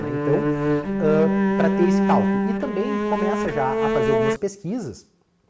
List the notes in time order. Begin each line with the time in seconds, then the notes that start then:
0.00 D3
0.84 G3
2.60 G#3
3.49 A3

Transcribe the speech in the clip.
né? Então, uh, para ter esse cálculo. E também começa já a fazer algumas pesquisas ah,